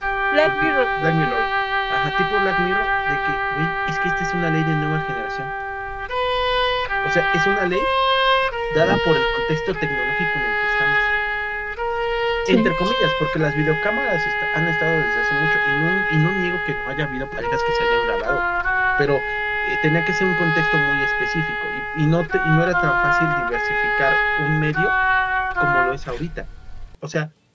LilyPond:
\new Staff \with { instrumentName = "oboe" } { \time 4/4 \tempo 4 = 74 g'1~ | g'2.~ g'8 b'8~ | b'8 g'4 c''4 ais'4. | gis'2~ gis'8 ais'4 c''8~ |
c''8 gis'2.~ gis'8~ | gis'4. ais'4 f'8 fis'8 gis'8~ | gis'2.~ gis'8 fis'8 | f'4 gis'4. fis'4 f'8 | }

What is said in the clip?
Black Mirror. Black Mirror. Ajá, tipo Black Mirror, de que, güey, es que esta es una ley de nueva generación. O sea, es una ley dada por el contexto tecnológico en el que estamos. Entre comillas, porque las videocámaras han estado desde hace mucho y no, y no niego que no haya habido parejas que se hayan grabado, pero eh, tenía que ser un contexto muy específico y, y no y no era tan fácil diversificar un medio como lo es ahorita. O sea,